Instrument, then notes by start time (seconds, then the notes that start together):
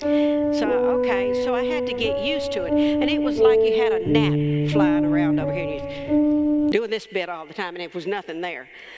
tuba
0.01 D4
0.66 B3
2.03 C#4
2.67 D4
3.36 A3
4.05 D3
4.71 D4
5.39 C#4
6.07 D4